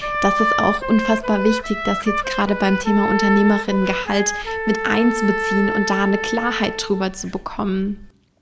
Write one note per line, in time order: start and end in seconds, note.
0.00 0.80 D5
0.80 1.21 C5
1.22 1.62 B4
1.62 2.03 E5
2.05 2.24 D5
2.24 2.44 C5
2.46 2.84 B4
2.84 3.65 A4
3.67 4.05 B4
4.05 4.45 G#4
4.45 7.08 A4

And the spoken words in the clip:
das ist auch unfassbar wichtig, das jetzt gerade beim Thema Unternehmerinnengehalt mit einzubeziehen und da eine Klarheit drüber zu bekommen.